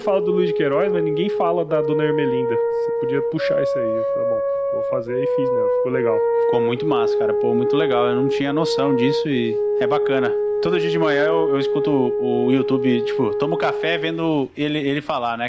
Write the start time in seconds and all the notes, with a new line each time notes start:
0.00 G#4
1.68 A#4
3.36 C#5
5.06 B4
5.90 A#4
6.74 G#4
8.44 A#4
9.30 G#4